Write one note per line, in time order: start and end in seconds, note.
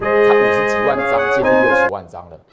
0.00 0.93 G#3
0.00 1.42 G#4
0.00 0.98 C5
0.00 0.97 D#5
0.93 1.41 C#4
0.93 1.44 C#5
0.93 1.17 F5
1.17 1.41 F#5
1.41 1.65 C4
1.41 1.65 D#4
1.41 1.89 C5
1.41 1.89 G#5
1.67 1.89 C#4
1.67 1.89 F4